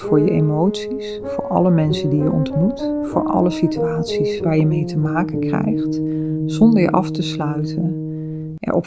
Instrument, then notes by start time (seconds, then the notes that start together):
tuba
0.02 G#3
1.22 C#4
1.88 F#3
2.19 C4
2.50 C#4
2.78 D4
3.13 D#4
3.76 A#3
4.07 G#3
4.39 F#3
4.68 F3
5.00 D#3
5.32 D3
5.62 D#3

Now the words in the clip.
voor je emoties, voor alle mensen die je ontmoet, voor alle situaties waar je mee te maken krijgt, zonder je af te sluiten, erop